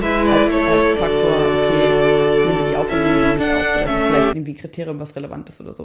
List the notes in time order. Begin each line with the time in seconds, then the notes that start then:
0.00 G#3 E4 B4 E5
0.25 D5
0.47 A3 A4 C#5
0.95 D3 F#4 D5
2.88 C#4 E4 E5
3.38 D4 F#5
3.85 A3 C#4 E5
4.12 G4